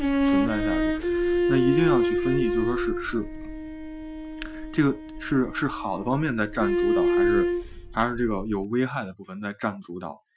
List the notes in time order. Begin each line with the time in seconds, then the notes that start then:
0.00 C#4
0.48 D#4
1.02 F4
3.05 D#4
6.59 F4